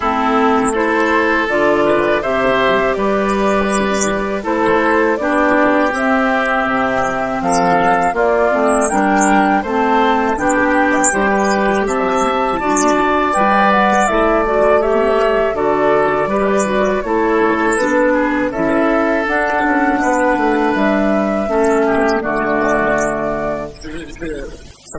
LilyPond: <<
  \new Staff \with { instrumentName = "flute" } { \time 4/4 \tempo 4 = 81 a'4 c''4 d''4 e''4 | d''2 c''4 d''4 | e''2 f''4 d''4 | g''4 a''4 g''2 |
a''2 g''8 fis''8 e''8 d''8 | e''4 d''2 cis''4 | b'4 e''4 fis''2 | e''2 d''2 | }
  \new Staff \with { instrumentName = "oboe" } { \time 4/4 e'4 a'4. b'8 c''4 | b'2 a'4 g'4~ | g'2 a'4 f'4 | ais'4 c''4 g'4 c''16 b'8. |
e''4 d''2. | cis''4 a'4 b'4 a'4~ | a'8 gis'8 a'2 b'4~ | b'4 a'8 g'8 fis'2 | }
  \new Staff \with { instrumentName = "clarinet" } { \time 4/4 c'4 e'4 f'4 g'4~ | g'2 e'4 d'4 | c'2. ais8 c'8 | d'4 c'4 d'4 g'4~ |
g'4 fis'4 b'4 e'8 fis'8 | g'4 fis'4 g'8 fis'8 e'4 | d'4 e'4 d'2~ | d'4 cis'4 a2 | }
  \new Staff \with { instrumentName = "bassoon" } { \time 4/4 a2 d4 c4 | g2 a4 b4 | c'4 c4 f4 ais8 a8 | g4 a4 b4 g4 |
c'4 d'4 g4 a4~ | a4 d4 g4 a4 | b4 cis'4 d'8 cis'8 b8 a8 | g4 a4 d2 | }
>>